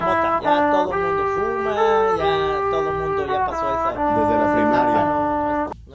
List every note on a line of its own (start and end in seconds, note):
0.00 0.42 E4
0.44 0.88 D4
0.91 1.76 G4
1.76 2.19 A4
2.19 3.27 G4
3.27 3.49 F#4
3.51 3.94 E4
3.95 5.70 D4